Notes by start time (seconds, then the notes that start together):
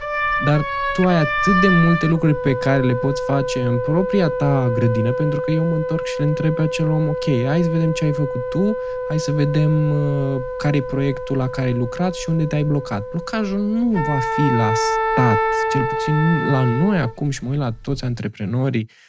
0.00 D5
0.53 C#5
1.08 D5
2.14 B4
13.94 A4